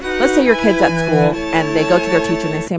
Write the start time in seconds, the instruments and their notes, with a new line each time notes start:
0.00 cello D#4, viola F#4, violin B4 F#5
0.44 cello E4, viola E4, violin G#5
0.88 cello E3
1.32 cello A3, violin C#5 A5